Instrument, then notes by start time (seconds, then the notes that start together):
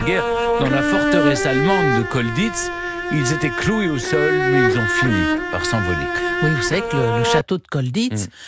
cello
0.00 A#3
0.68 D4
1.35 G4
2.01 F4
4.05 F#4
4.73 F4
5.07 D#4
5.37 F4
6.74 A#3